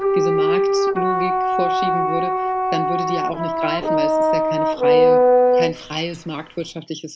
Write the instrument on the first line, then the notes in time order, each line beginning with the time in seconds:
trombone
0.00 G4
0.95 F#4
3.34 E4
3.83 D#4
4.77 B3